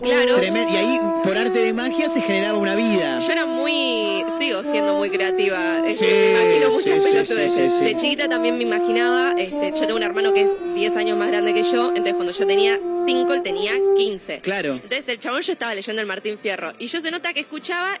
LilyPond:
\new Staff \with { instrumentName = "horn" } { \time 4/4 \tempo 4 = 136 b4 e'2 fis'4 | e'1~ | e'2~ e'8 d'4 fis'8~ | fis'8 e'4 a'2 g'8~ |
g'8 f'4. e'16 d'16 e'4 f'8~ | f'4. d'8 dis'8 f'8 g'4 | f'1 | g'4 f'4. g'16 gis'16 g'4 | }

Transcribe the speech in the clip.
Claro. Y ahí, por arte de magia, se generaba una vida. Yo era muy, sigo siendo muy creativa. Sí, me imagino muchas sí, pelotudeces. sí. De chiquita también me imaginaba, este, yo tengo un hermano que es 10 años más grande que yo, entonces cuando yo tenía 5, él tenía 15. Claro. Entonces el chabón yo estaba leyendo el Martín Fierro y yo se nota que escuchaba